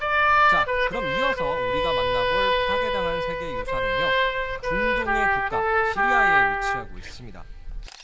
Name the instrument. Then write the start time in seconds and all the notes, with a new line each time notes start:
oboe
0.00 D5
0.66 B4
0.91 C5
1.36 B4
3.66 C5
4.62 B4
5.05 G4
5.50 A4
5.95 G4